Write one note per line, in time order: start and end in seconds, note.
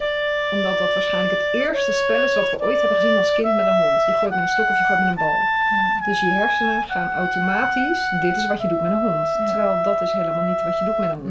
0.00 1.71 D5
1.73 2.58 C#5
2.59 3.42 D5
3.42 4.28 E5
4.29 5.14 F#5
5.15 6.00 A5
6.00 6.85 G#5
6.88 8.58 F#5
8.58 11.15 E5